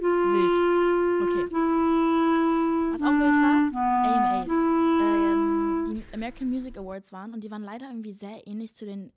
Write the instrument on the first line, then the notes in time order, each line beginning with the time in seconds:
clarinet
0.00 F4
1.51 E4
2.98 D4
3.70 B3
4.45 E4